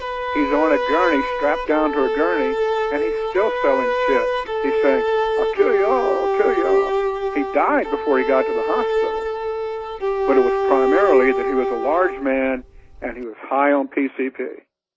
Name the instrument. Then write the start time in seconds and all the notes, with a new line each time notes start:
violin
0.00 B4
1.69 A4
3.34 B4
4.46 A4
5.56 G4
7.83 A4
9.99 G4